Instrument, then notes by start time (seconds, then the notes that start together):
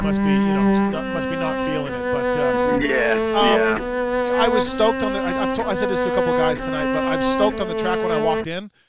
cello
0.00 G3
0.92 C4
1.88 B3
2.82 A3
3.78 B3
4.66 C4
5.61 B3
6.58 C4
7.50 A3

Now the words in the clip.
must be, you know, not, must be not feeling it. But uh, Yeah, Um, yeah. I was stoked on the. I, I've told, I said this to a couple of guys tonight, but I've stoked on the track when I walked in.